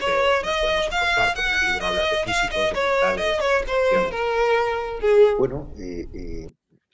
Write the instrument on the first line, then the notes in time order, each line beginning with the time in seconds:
violin
0.00 C#5
0.43 D#5
0.91 F5
1.35 F#5
1.80 D#5
2.27 F5
2.50 D#5
2.74 C#5
3.17 D#5
3.40 C#5
3.67 C5
4.11 A#4
5.00 G#4